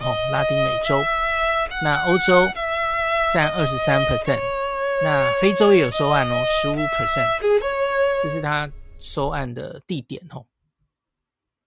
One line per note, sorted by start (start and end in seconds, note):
0.00 0.84 D#5
0.84 1.68 E5
1.70 2.54 F#5
2.55 3.39 E5
3.40 4.24 D#5
4.25 5.92 C#5
5.92 6.76 D#5
6.76 7.40 E5
7.41 7.61 G#4
7.61 8.45 C#5